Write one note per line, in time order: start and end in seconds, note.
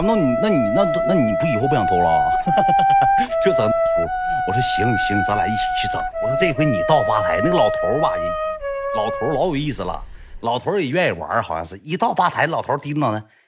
0.00 1.60 E5
1.60 2.42 F#5
2.44 3.26 G5
3.28 4.05 E5
4.05 6.10 F#5
6.12 6.53 E5
6.54 8.60 D#5
8.60 9.42 C#5